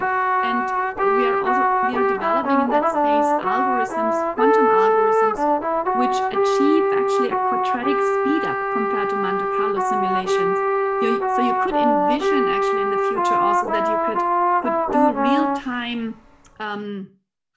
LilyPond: \new Staff \with { instrumentName = "trombone" } { \time 4/4 \tempo 4 = 123 fis'2 g'4 fis'4 | g'8 e'8 cis'8 d'16 e'16 d'4 fis'4 | e'4 a'2 d'8 e'8 | fis'4 g'2 fis'4 |
g'1 | fis'4 g'2 fis'4 | d'4 g'2 f'4 | e'4 f'4 e'8 d'8 cis'4 | }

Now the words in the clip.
And we are also we are developing in that space algorithms, quantum algorithms which achieve actually a quadratic speed up compared to Monte Carlo simulations. You, so you could envision actually in the future also that you could could do real time um,